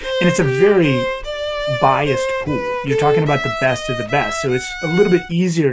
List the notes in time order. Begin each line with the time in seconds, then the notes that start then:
0.02 C5
0.40 G4
0.82 C5
1.24 D5
2.04 C5
2.46 B4
2.88 A4
3.26 E5
3.67 D#5
4.09 E5
4.48 F#5